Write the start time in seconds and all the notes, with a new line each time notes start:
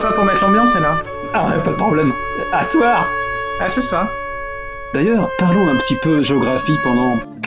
0.00 D5
1.05 C#5
5.18 C5
6.22 C#5